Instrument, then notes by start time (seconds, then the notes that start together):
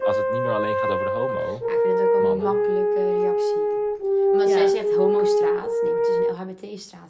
horn
0.00 C5
1.61 A#4
2.39 G#4
3.99 G4
4.79 G#4
5.62 A#4